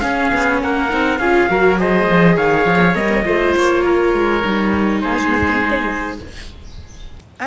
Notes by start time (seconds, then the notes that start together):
0.00 C#4 G#4 F5
0.34 B3
0.62 A#3 A#4 F#5
0.89 C4 D#4
1.18 C#4 F4 G#4 F5
1.49 F#3 F#4 A#4
1.78 G#4 C5 D#5
2.07 F3
2.35 D#3 C#5 F5
2.65 F3
2.94 G3 A#4 D#5
3.24 A3 F4 C5
3.56 A#3 C#5
3.84 A#4
4.14 G#3
4.44 G3 D#4
5.00 G#3 G#4 C5